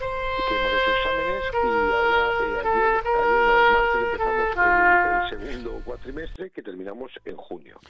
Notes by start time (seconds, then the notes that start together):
0.00 C5
1.52 A#4
2.63 A4
3.04 A#4
4.18 A4
4.55 F4